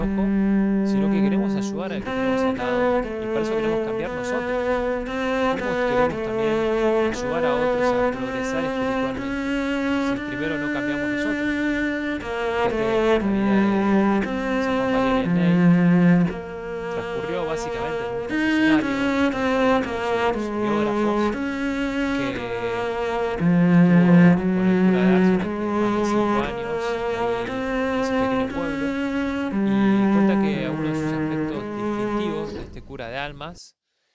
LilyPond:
\new Staff \with { instrumentName = "cello" } { \time 4/4 \tempo 4 = 59 g2 c'8 b8 a4 | b4 c'8 b8 a4 b4 | c'4 cis'4 d'2 | ais8 a8 g4 c'4 f4 |
ais2 dis'8 cis'8 c'8 ais8 | gis4 cis'4 ais4 f4 | fis4 gis4 ais4 c'4 | cis'4 g4 dis4 gis4 | }